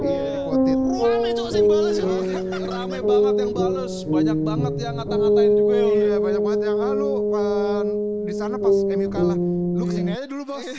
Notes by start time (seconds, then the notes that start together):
0.00 C#4
0.49 C4
0.98 A#3
1.51 G#3
1.99 F#3
3.00 G#3
3.56 F#3
4.05 D#3
4.55 C#3
5.07 G#3
8.60 G3
9.16 F3